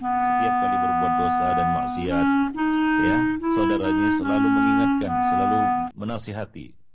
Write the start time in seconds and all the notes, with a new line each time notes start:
0.00 B3
2.07 C#4
2.54 D#4
3.39 E4
3.80 D#4
4.20 C#4
5.04 B3